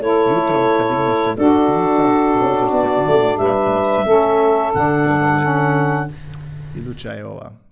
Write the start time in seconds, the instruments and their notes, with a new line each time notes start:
0.00 tuba A3, saxophone E4 A4, clarinet C#5
1.36 saxophone D4 F#4, tuba D4, clarinet A4
2.40 tuba C#4
2.71 tuba B3, clarinet D5
3.07 tuba A3
3.37 tuba G3, saxophone B4, clarinet E5
4.05 tuba A3, saxophone C#4 A4
4.73 tuba D3, saxophone D4, clarinet F#5
5.40 saxophone C#4